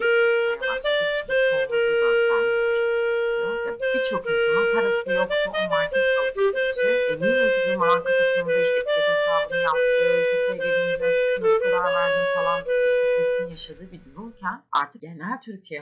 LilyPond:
\new Staff \with { instrumentName = "clarinet" } { \time 4/4 \tempo 4 = 142 ais'4. c''8 d''4 c''4 | ais'1~ | ais'4 c''4 ais'2 | c''8 d''8 dis''8 d''8 c''4 g'8 c''8 |
b'4 c''4. b'8 c''4 | b'4 d''4. c''8 b'4~ | b'4 c''4 b'4 a'8 b'8 | cis''2 b'2 | }